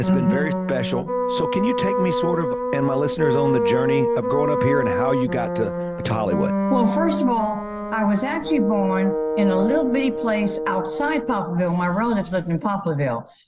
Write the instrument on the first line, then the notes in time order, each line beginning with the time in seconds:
bassoon
0.00 F#3
1.05 B3
3.17 A#3
4.19 B3
5.24 F3
6.27 G3
7.35 G#3
8.41 D#3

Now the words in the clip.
it's been mm-hmm. very special. So can you take me sort of and my listeners on the journey of growing up here and how you got to, to hollywood? Well first of all i was actually born in a little bitty place outside poplarville my relatives lived in poplarville